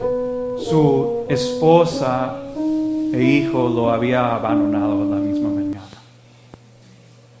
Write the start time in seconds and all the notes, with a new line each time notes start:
0.00 B3
0.65 A#3
1.27 B3
1.92 C#4
2.55 D#4
3.19 E4
3.83 C#4
4.46 D4